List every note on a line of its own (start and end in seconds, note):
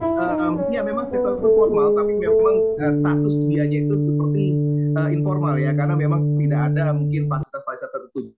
0.00 0.28 E4
0.28 0.55 D#4
0.55 1.11 C#4
1.11 1.39 B3
1.41 1.68 A3
1.68 2.24 G#3
2.25 2.78 A3
2.78 7.40 D3